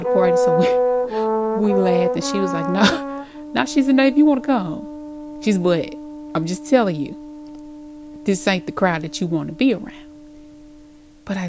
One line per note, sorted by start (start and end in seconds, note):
0.00 1.08 B3
1.08 1.63 A3
1.65 2.18 B3
2.18 3.27 C#4
3.27 11.44 D4